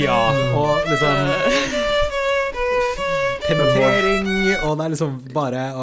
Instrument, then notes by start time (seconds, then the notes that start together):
violin
0.00 C#5
0.64 D5
0.85 E5
1.25 C#5
1.70 D5
2.09 C#5
2.53 B4
2.96 C#5
3.41 D5
3.80 E5
4.25 F#5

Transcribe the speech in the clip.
Ja, og liksom penetrering, og det er liksom bare